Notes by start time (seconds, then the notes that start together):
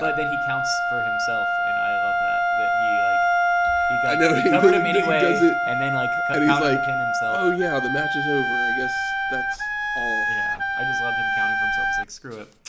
0.00 F5
7.58 G5
9.58 G#5
10.58 G5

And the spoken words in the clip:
But then he counts for himself, and I love that that he like he got I know, he covered him anyway, it, and then like cut, and he's counted like, pin himself. "Oh yeah, the match is over. I guess that's all." Yeah, I just loved him counting for himself. He's like, screw it,